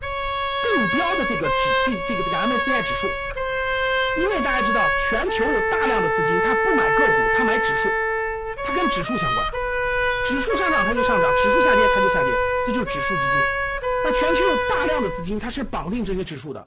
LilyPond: \new Staff \with { instrumentName = "oboe" } { \time 4/4 \tempo 4 = 126 cis''2. c''4 | cis''2. c''4~ | c''4 cis''2 a'4~ | a'1~ |
a'2 cis''4 dis''4 | b'2 cis''4 b'4~ | b'2. cis''4~ | cis''4 b'2. | }